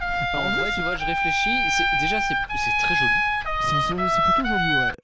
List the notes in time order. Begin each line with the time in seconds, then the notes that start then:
0.00 F5
0.99 G5
2.49 G#5
3.45 D#5
3.97 E5
4.43 F#5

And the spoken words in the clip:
alors, en, en vrai, tu vois, je réfléchis. C'est déjà c'est c'est très joli. C'est, plutôt joli, ouais.